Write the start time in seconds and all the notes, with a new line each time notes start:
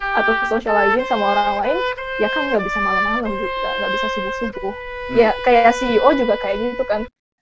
0.00 G4
0.66 A4
0.98 C5
1.63 B4
1.96 C5
2.58 D5
3.23 C5
4.53 B4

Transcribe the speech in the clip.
atau socializing sama orang lain ya kan nggak bisa malam-malam juga nggak bisa subuh-subuh Hmm. ya kayak CEO juga kayak gitu kan